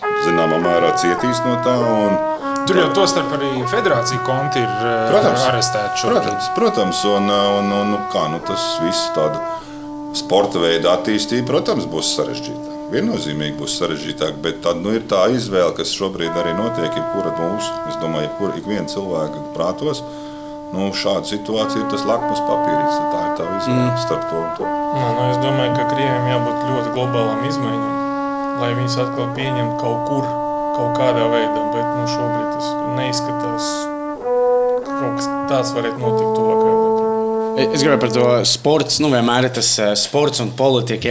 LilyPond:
\new Staff \with { instrumentName = "trombone" } { \time 4/4 \tempo 4 = 50 gis'8 fis'8 e'8 dis'8 cis'4 fis'4~ | fis'2. e'4 | d'1~ | d'4. e'2 d'8~ |
d'2 cis'8 d'4 e'8~ | e'8 d'2 cis'4.~ | cis'8 d'2.~ d'8~ | d'8 b8 cis'4 a2 | }